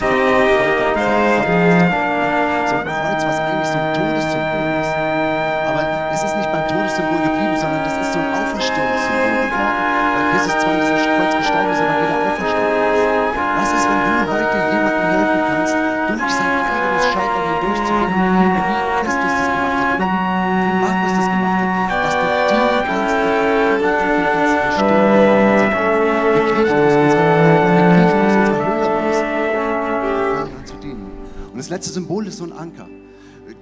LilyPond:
<<
  \new Staff \with { instrumentName = "trumpet" } { \time 4/4 \tempo 4 = 63 dis''4 f''2 g''4~ | g''1~ | g''4 gis''2 g''4~ | g''16 gis''2~ gis''8. fis''4~ |
fis''4 gis''4 ais''2 | gis''4 ais''2 g''4~ | g''4 fis''4 e''2 | fis''2 e''2 | }
  \new Staff \with { instrumentName = "violin" } { \time 4/4 g'4 c''8 gis'8 ais'2~ | ais'1~ | ais'4 c''4 ais'2~ | ais'4 gis'4 ais'2~ |
ais'4 cis''2.~ | cis''2. d''4 | a'2 b'4 a'4~ | a'2.~ a'8 g'8 | }
  \new Staff \with { instrumentName = "trombone" } { \time 4/4 dis'2 d'4 dis'4~ | dis'1~ | dis'2 f'4 dis'4 | d'4 dis'4 f'4 dis'4~ |
dis'4 f'2 fis'4 | f'4 fis'2. | e'4 d'2 cis'4 | d'2. cis'4 | }
  \new Staff \with { instrumentName = "cello" } { \time 4/4 c'8 ais8 gis8 f8 ais4 dis4~ | dis2. dis'4 | cis'4 c'4 d'4 dis'4 | ais4 c'4 d'4 dis'4~ |
dis'4 cis'8 b8 ais8 gis8 fis8 ais8 | cis'4 fis2 b4 | cis'4 d'4 g4 a4 | d8 e8 f8 g8 a2 | }
>>